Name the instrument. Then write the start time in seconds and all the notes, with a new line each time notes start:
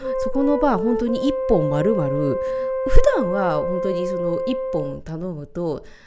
horn
0.00 C5
0.32 B4
0.70 A4
1.05 C5